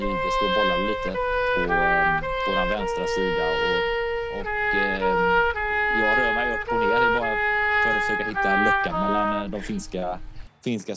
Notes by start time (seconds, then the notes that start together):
0.00 C5
1.13 B4
1.67 G4
2.21 C5
2.78 A#4
4.44 G#4
5.00 A#4
5.54 G#4
6.67 A#4
7.21 G#4
8.34 G4
8.89 D#4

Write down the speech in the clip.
Jihde stod och bollade lite på um, vår vänstra sida och, och eh, jag rör mig upp och ner bara för att försöka hitta luckan mellan eh, de finska, finska